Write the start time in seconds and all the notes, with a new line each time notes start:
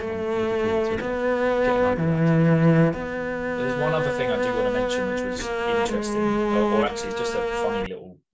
0.00 A3
1.00 B3
1.97 E3
2.93 B3
5.40 A#3
5.88 G#3
6.87 A#3